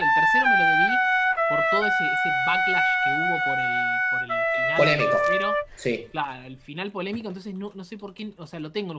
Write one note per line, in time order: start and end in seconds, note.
0.00 0.44 A5
0.44 0.89 G5
0.89 1.34 F#5
1.36 1.81 E5
1.81 4.28 F#5
4.28 4.96 E5
4.98 5.67 D5